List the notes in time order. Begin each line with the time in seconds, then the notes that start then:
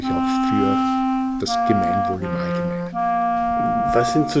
0.00 C4
1.44 A#3
2.16 F3
2.92 A#3